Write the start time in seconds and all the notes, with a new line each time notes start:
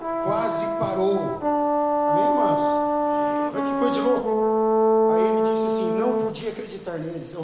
0.00 E4
1.41 D4
3.52 C#4
4.23 A3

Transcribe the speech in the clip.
quase parou. Amém, irmãos? Olha que coisa de louco. Aí ele disse assim: não podia acreditar neles. Ou